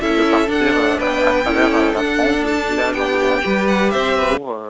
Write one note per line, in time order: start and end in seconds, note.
0.00 0.48 C#4
0.00 0.46 E4
0.00 0.97 A4
0.00 0.49 E5
0.46 1.44 D4
0.46 0.97 D4
0.46 0.99 F#5
0.97 1.45 B3
0.97 1.46 B4
0.97 1.95 G5
1.45 1.94 C#4
1.45 1.94 E4
1.45 2.94 A4
1.95 2.92 D4
1.95 3.42 D4
1.95 2.44 F#5
2.46 2.93 A5
2.93 3.41 B3
2.93 3.43 G4
2.93 3.66 G5
3.42 3.93 G3
3.42 4.37 G4
3.42 3.92 B4
3.67 3.90 F#5
3.90 4.37 C4
3.90 4.16 C5
3.90 4.37 E5
4.16 4.37 B4